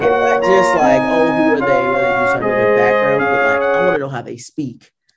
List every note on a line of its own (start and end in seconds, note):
0.00 0.80 A#3
0.00 0.40 F#4
0.00 0.78 C#5
0.00 0.40 F#5
0.41 0.80 F4
0.41 0.77 A#5
0.77 1.59 C4
0.77 1.59 D#4
0.77 1.58 D#5
0.77 1.57 G#5
1.58 2.39 C#4
1.58 1.99 F4
1.58 2.38 C#5
1.58 2.40 F5
2.00 2.40 F#4
2.39 3.19 G#3
2.39 3.96 G#4
2.39 3.21 C5
2.39 3.19 D#5
3.19 3.96 C#4
3.19 3.96 C#5
3.19 3.59 F5
3.60 3.96 F#5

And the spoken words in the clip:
And not just like, oh, who are they? What they do? So I know their background, but like I want to know how they speak,